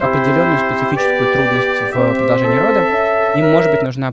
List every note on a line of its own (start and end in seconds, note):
0.00 0.96 C4
0.00 0.96 E4
0.00 1.95 G4
0.00 0.96 C5
0.96 1.93 B3
0.96 2.41 G4
0.96 1.92 D5
1.92 2.89 C4
1.92 2.91 C5
1.92 3.85 E5
2.43 3.39 A4
2.89 3.86 C#4
2.89 3.86 E5
3.40 3.86 A#4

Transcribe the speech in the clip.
определенную специфическую трудность в продолжении рода. Им, может быть, нужна